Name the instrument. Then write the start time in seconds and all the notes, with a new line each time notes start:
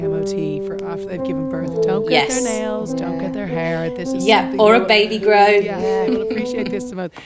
tuba
0.00 G3
1.16 C4
1.73 A3
2.31 B3
2.87 C4
3.49 B3
4.04 C4
4.63 F#3
5.19 G3
5.79 A3
6.36 B3